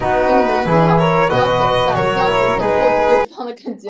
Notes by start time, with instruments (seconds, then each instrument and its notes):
0.00 double bass B3, trombone D#4, flute F#4, violin B4
0.65 double bass E3, trombone E4, flute G#4
0.98 flute A#4, violin C#5
1.29 double bass B2, trombone F#4, flute B4, violin D#5
1.94 double bass F#3, flute A#4, violin C#5
2.26 trombone E4
2.59 double bass G#3, trombone D#4, flute G#4, violin B4